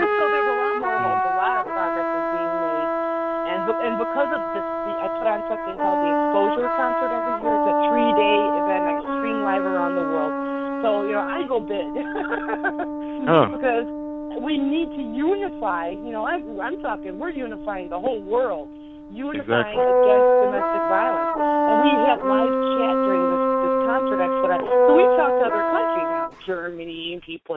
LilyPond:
\new Staff \with { instrumentName = "trombone" } { \time 4/4 \tempo 4 = 73 gis'4 fis'4 e'2~ | e'2. d'4 | e'4 d'2 cis'4~ | cis'2 d'2~ |
d'1~ | d'1 | b4 e'4 d'4 c'4~ | c'2 b4 e'4 | }